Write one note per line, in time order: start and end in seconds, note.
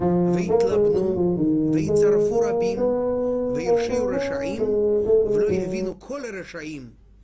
0.00 0.44 F3
0.48 0.70 A#3
0.70 0.92 G#3
0.93 1.16 F#3
1.16 1.36 F3
1.36 1.82 D#3
1.87 2.30 G#3
2.30 2.76 A#3
2.76 3.65 B3
3.65 3.88 A#3
3.89 4.11 B3
4.11 4.57 C#4
4.58 5.04 G#3
5.05 5.24 A3
5.24 5.47 G#3
5.49 5.92 F#3